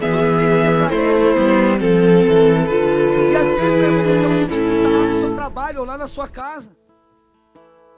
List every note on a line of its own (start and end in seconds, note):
0.00 0.92 E3
0.00 0.89 B3
0.00 0.89 G#4
0.00 0.89 E5
0.89 1.34 A3
0.89 1.37 A3
0.89 1.79 E4
0.89 1.79 C5
1.35 1.81 G3
1.35 1.77 B3
1.77 2.25 F3
1.77 2.67 C4
1.77 3.58 A4
1.77 2.66 A4
2.28 2.69 E3
2.66 3.58 D3
2.66 3.60 F4
2.66 4.45 B4
3.58 4.47 E3
3.58 4.04 E4
3.58 4.48 G#4
4.04 4.49 D4
4.48 5.40 A2
4.48 5.38 C#4
4.48 5.38 E4
4.48 5.39 A4